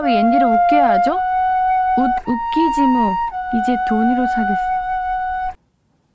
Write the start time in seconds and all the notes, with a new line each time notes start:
0.00 F5
1.09 F#5
2.25 A#5
3.30 F#5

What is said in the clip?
왜 옌디를 웃겨야 하죠? 웃, 웃기지무. 이제 돈으로 사겠어.